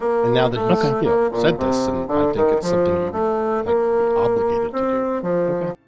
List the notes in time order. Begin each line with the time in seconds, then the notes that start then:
0.00 A#3
0.55 A3
1.04 A#3
1.31 A#2
1.57 C3
2.07 D3
2.35 D#3
2.61 F3
3.11 A3
3.65 A#3
4.72 C4
5.22 F3